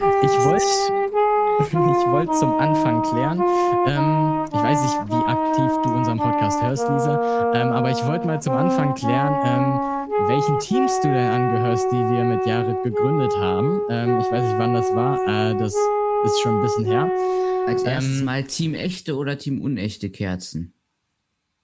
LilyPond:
\new Staff \with { instrumentName = "saxophone" } { \time 4/4 \tempo 4 = 107 g'2 gis'4 f'4 | dis'2 f'4 dis'4 | d'4 dis'2 d'4 | ais2. c'4 |
cis'2 gis'4 fis'4~ | fis'2. gis'4~ | gis'4 fis'2. | gis'2 fis'2 | }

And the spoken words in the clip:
Ich wollte ich wollte zum Anfang klären. Ähm, ich weiß nicht, wie aktiv du unseren Podcast hörst, Lisa, ähm, aber ich wollte mal zum Anfang klären, ähm, welchen Teams du denn angehörst, die wir mit Jared gegründet haben. Ähm, ich weiß nicht, wann das war. Äh, das ist schon ein bisschen her. Als erstes ähm, mal Team echte oder Team unechte Kerzen?